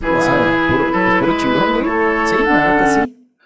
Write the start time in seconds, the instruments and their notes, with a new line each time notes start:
0.01 bassoon E3, clarinet E4, oboe G#4, flute B4
0.92 bassoon F#3, oboe A4
1.22 bassoon G#3, oboe B4
1.82 bassoon A3, oboe A4, flute C#5
2.43 bassoon D3, clarinet D4, flute F#5
2.75 clarinet C#4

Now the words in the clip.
Wow, o sea, puro, pues puro chingón, güey. Sí, la neta sí.